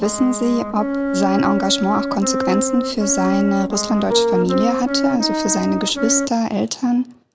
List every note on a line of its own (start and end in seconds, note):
0.00 0.74 G#3
0.74 2.20 C#4
2.20 2.94 C4
2.98 3.69 C#4
3.69 4.06 G#3
4.08 4.45 A#3
4.48 4.84 C4
4.84 5.18 C#4
5.18 5.92 D#4
5.94 6.28 C#4